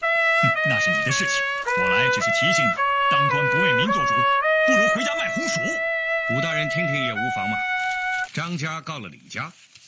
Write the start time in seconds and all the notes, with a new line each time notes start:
0.02 E5
0.55 D#5
1.08 C#5
1.66 B4
2.20 E5
2.76 C#5
3.30 B4
3.86 C#5
4.41 D#5
4.97 E5
7.15 F#5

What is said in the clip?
哼，那是你的事情，我来只是提醒你，当官不为民做主，不如回家卖红薯。武大人听听也无妨嘛。张家告了李家，